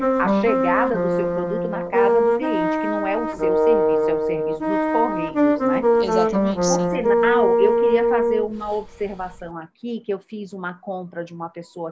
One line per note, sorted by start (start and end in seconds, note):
0.00 0.24 C4
0.24 0.44 G3
0.44 0.92 C4
0.92 1.90 F3
1.92 2.40 A#3
2.40 3.37 D#4
3.37 4.59 D#3
4.59 5.32 D#4
5.34 5.58 D4
5.58 5.81 C4
5.81 6.05 A#3
6.06 6.30 A3
6.31 6.55 G3
6.55 7.02 F3
7.02 8.49 A#3